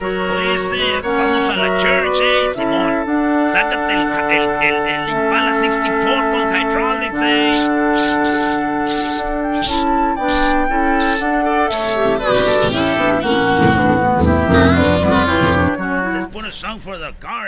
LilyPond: <<
  \new Staff \with { instrumentName = "flute" } { \time 4/4 \tempo 4 = 118 cis''2 fis''4 e''4 | d''4 e''4 fis''2~ | fis''2 e''2~ | e''2 fis''2~ |
fis''2~ fis''8 g''8 a''4 | g''2 fis''4 e''4 | d''4 e''4 fis''2 | e''4 d''4 cis''2 | }
  \new Staff \with { instrumentName = "oboe" } { \time 4/4 ais'4. b'8 cis''4 ais'4 | b'4 a'2.~ | a'1~ | a'1~ |
a'1 | d''4 a'4. d''8 cis''4 | b'8 a'8 g'4 fis'2 | g'4 fis'8 b'8 g'4 fis'4 | }
  \new Staff \with { instrumentName = "clarinet" } { \time 4/4 fis'2 cis'4 fis'4~ | fis'4 e'4 d'2~ | d'2 cis'2~ | cis'2 d'2~ |
d'2. e'4 | d'4 e'4 d'8 a'4 g'8 | fis'4 e'8 d'8 cis'4 d'8 b8 | e'8 cis'8 d'8 b8 e'8 d'8 cis'8 e'8 | }
  \new Staff \with { instrumentName = "bassoon" } { \time 4/4 fis4. gis8 ais4 fis4 | b4 cis'4 d'2 | d2 a2~ | a2 d2~ |
d2 d'4 cis'4 | b4 cis'4 d'4 a4 | b4 cis'8 b8 ais4 b4~ | b8 ais8 b8 g8 e4 fis4 | }
>>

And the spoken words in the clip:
Oye, ese, vamos a la church, eh, Simón. Sácate el, el, el, el Impala 64 con hydraulics, eh. Let's put a song for the car,